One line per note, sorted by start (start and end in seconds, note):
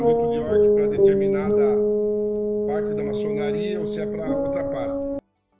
0.00 0.47 A#3
0.48 0.95 G#3
0.96 1.43 G3
1.43 4.24 G#3
4.26 5.19 C#4